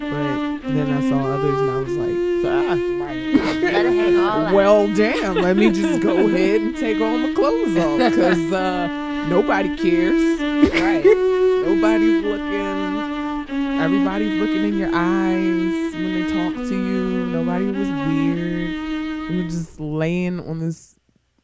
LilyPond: \new Staff \with { instrumentName = "viola" } { \time 4/4 \tempo 4 = 98 d'4 c'4 g'4 f'4~ | f'4 dis'4 f'4 dis'4~ | dis'4 e'2 dis'4 | e'2 d'2 |
e'4 d'8 e'8 fis'4 e'4 | d'2 cis'4 dis'4 | e'2 dis'4 b4~ | b4 cis'4 dis'2 | }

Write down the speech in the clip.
But then I saw others and I was like, ah, right. Let it hang all out. well, damn. Let me just go ahead and take all my clothes off because uh, nobody cares. Right. Nobody's looking. Everybody's looking in your eyes when they talk to you. Nobody was weird. We were just laying on this